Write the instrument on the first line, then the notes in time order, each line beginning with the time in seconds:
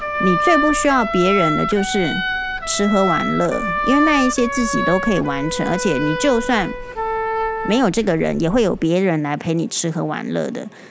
oboe
0.00 D5
0.87 E5
1.75 F#5
2.61 E5
3.50 D5
4.35 C#5
5.23 B4
6.95 A4